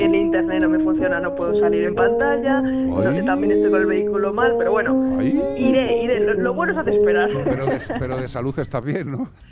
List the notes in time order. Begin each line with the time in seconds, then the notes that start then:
0.00 E4
0.48 D#4
0.98 C#4
1.46 G#3
1.96 A#3
2.44 C4
2.94 C#4
3.40 G#3
4.38 A#3
4.86 C4
5.35 C#4
5.61 C4
5.86 A#3
6.13 G#3
6.34 F#3
6.85 G#3
7.32 C#3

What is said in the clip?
El internet no me funciona, no puedo salir en pantalla, sé, también estoy con el vehículo mal, pero bueno, Ay. iré, iré. Lo, lo bueno es hacer esperar. Pero de, pero de salud estás bien, ¿no?